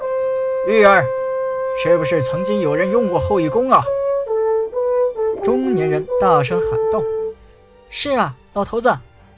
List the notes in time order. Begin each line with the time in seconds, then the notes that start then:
0.00 C5
3.82 C#5
4.26 A4
4.72 B4
5.15 A4
5.40 G4
5.62 F#4
6.08 B4
6.48 A4